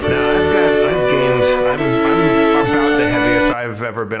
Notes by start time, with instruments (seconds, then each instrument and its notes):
0.00 cello D4, viola F#4, violin A4 D5
0.91 cello B3, violin B4
1.76 cello C#4, viola E4, violin A4 E5
2.64 viola D4, cello D4, violin F#5
3.11 violin B4